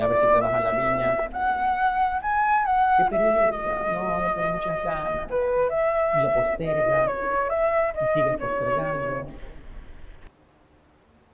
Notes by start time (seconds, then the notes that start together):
0.00 D5
0.40 E5
1.32 F#5
2.21 G#5
2.65 F#5
3.11 E5
3.51 D#5
5.29 B4
5.69 E5
6.64 D#5
7.06 C#5
7.49 E5
7.94 D#5
8.39 C#5